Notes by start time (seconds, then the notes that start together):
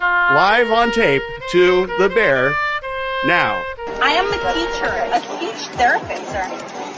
0.00 F4
0.46 A#4
1.40 C5
1.87 A#4
2.09 C5
2.34 D5
2.81 C5
3.77 A#4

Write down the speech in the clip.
live on tape to the bear now. I am a teacher, a speech therapist, sir.